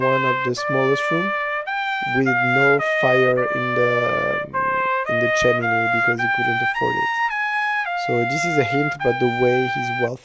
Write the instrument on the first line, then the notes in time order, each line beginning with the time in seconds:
trumpet
0.00 C5
0.57 D5
1.66 G5
2.25 F5
2.79 D#5
3.36 D5
4.53 C5
5.05 D#5
5.61 F5
6.18 G5
6.74 A#5
7.29 G#5
7.85 F5
8.99 G5